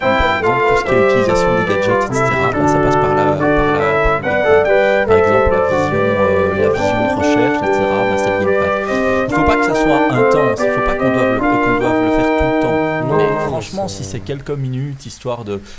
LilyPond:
<<
  \new Staff \with { instrumentName = "trumpet" } { \time 4/4 \tempo 4 = 142 g''4 f''4 e''4 d''4~ | d''4 e''4 a'2 | d''4 e''4 fis''4 g''4 | e''4 d''2. |
g''4 fis''4 g''2 | d''4 dis''4 f''4 g''4 | f''8 dis''8 d''4 dis''4 f''4 | g''2. c''4 | }
  \new Staff \with { instrumentName = "horn" } { \time 4/4 c''8 b'8 a'8 b'8 c''2 | b'4 a'8 g'8 fis'2 | a'2 d''2 | c''2 b'4. c''8 |
d''4 a'4 b'2~ | b'4 c''4 ais'2 | c''4 d''4 c''4 ais'4~ | ais'2. gis'4 | }
  \new Staff \with { instrumentName = "trombone" } { \time 4/4 e'4 f'4 g'4 a'4 | g'8 f'8 e'4 d'2 | fis'4 e'4 b'8 a'8 b'4 | a'4. fis'8 g'2 |
d'1 | g'2 f'4 dis'8 d'8 | c'4 g'2 f'4 | dis'1 | }
  \new Staff \with { instrumentName = "tuba" } { \time 4/4 c'8 b8 a4 g4 f4 | g4 c4 d2 | d'4 cis'4 b8 a8 g4 | a8 g8 fis8 d8 g4. a8 |
b8 c'8 d'4 g2~ | g4 c'4 d'4 dis'4 | a4 b4 c'4 d'4 | dis'2 dis4 gis4 | }
>>